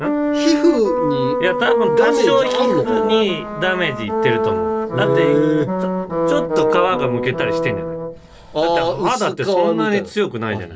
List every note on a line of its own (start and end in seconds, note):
0.00 0.81 D4
0.83 1.64 B3
1.64 2.41 A#3
2.41 2.82 B3
2.84 3.24 A3
3.26 4.06 G#3
4.06 4.87 A3
4.88 5.65 E3
5.65 6.06 F#3
6.08 6.47 E3
6.47 6.88 D#3
6.88 7.28 B2
7.30 8.12 E3